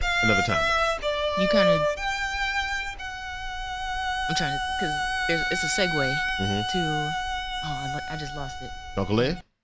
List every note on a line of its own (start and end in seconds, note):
0.01 0.48 F5
0.48 0.98 E5
1.01 1.96 D5
1.96 2.95 G5
2.98 9.41 F#5